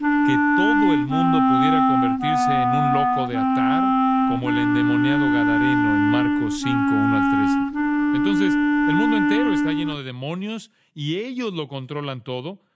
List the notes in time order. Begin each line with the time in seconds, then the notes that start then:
0.00 D4
1.07 C4
2.18 B3
3.30 C4
4.42 D4
6.60 C#4
7.72 D4